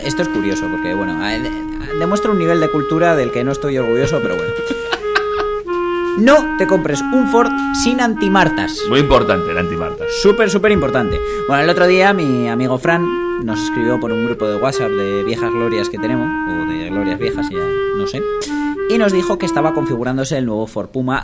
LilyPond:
\new Staff \with { instrumentName = "clarinet" } { \time 4/4 \tempo 4 = 96 dis'2. gis'4~ | gis'2 ais'2 | gis'4 f'4 dis'4 cis'4~ | cis'4 dis'4 gis'2 |
ais'4 gis'2.~ | gis'8 f'4 dis'4 ais'8 gis'8 g'8~ | g'8 f'4 dis'4. d'8 g'16 d'16 | g'4 gis'8 d'8 g'8 f'8 e'4 | }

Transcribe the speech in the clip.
esto es curioso, porque, bueno, eh, de- demuestra un nivel de cultura del que no estoy orgulloso, pero bueno. No te compres un Ford sin antimartas. Muy importante el antimartas. Súper, súper importante. Bueno, el otro día mi amigo Fran nos escribió por un grupo de WhatsApp de viejas glorias que tenemos, o de glorias viejas, ya no sé, y nos dijo que estaba configurándose el nuevo Ford Puma.